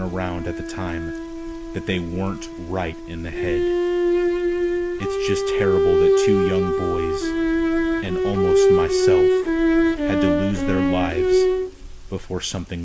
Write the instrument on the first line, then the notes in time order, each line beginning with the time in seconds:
viola
0.00 E4
3.33 F4
4.99 G4
7.21 E4
8.05 F#4
8.34 G4
8.87 F#4
9.45 E4
9.97 D4
10.56 C#4
11.11 F#4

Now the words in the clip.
around at the time that they weren't right in the head. It's just terrible that two young boys, and almost myself, had to lose their lives before something